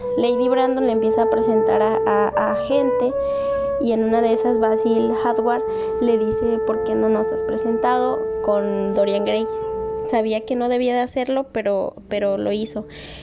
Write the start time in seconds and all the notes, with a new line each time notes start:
0.00 B4
0.77 A4
2.32 D5
2.70 B4
3.09 C#5
3.89 A4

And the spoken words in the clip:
Lady Brandon le empieza a presentar a, a gente y en una de esas Basil Hardware le dice por qué no nos has presentado con Dorian Gray. Sabía que no debía de hacerlo, pero, pero lo hizo.